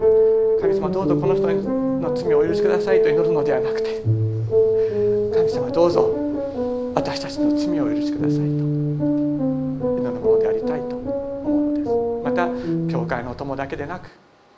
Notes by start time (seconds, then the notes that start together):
0.00 A3
0.61 G3
0.82 F#3
1.02 D3
1.22 G3
1.65 C4
2.03 B3
2.24 A3
2.46 G#3
2.86 A3
4.04 A2
4.50 A3
4.90 G#3
5.30 A3
5.52 B3
5.68 C#4
5.92 A3
6.12 D4
6.34 C#4
6.54 B3
6.95 C#4
7.36 D4
8.18 D3
8.99 D4
9.38 C4
9.80 B3
10.22 A3
10.62 B3
11.04 C#4
11.44 D4
11.85 A#3
12.24 B3
12.63 E3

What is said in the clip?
神様どうぞこの人の罪をお許しくださいと祈るのではなくて神様どうぞ私たちの罪をお許しくださいと祈るものでありたいと思うのです。また教会の友だけでなく